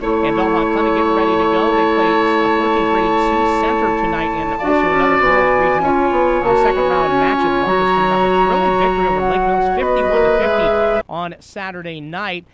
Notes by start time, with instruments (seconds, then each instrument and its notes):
0.00 bassoon A3, clarinet E4, flute C#5, oboe C#5
1.70 flute A5
4.59 bassoon D4, clarinet F#4, oboe D5
4.90 bassoon C#4
5.19 bassoon B3, flute G#5
5.79 bassoon C#4, clarinet F4, oboe C#5
6.10 bassoon B3
6.42 bassoon A#3, clarinet F#4, flute A5
6.74 bassoon B3, flute G#5
7.05 bassoon C#4
7.35 clarinet F4
7.65 bassoon F#3, clarinet F#4, flute A#5
9.18 flute F#5
9.79 bassoon B3, oboe B4, flute D#5
10.10 bassoon A#3
10.38 bassoon G#3, clarinet G#4, flute E5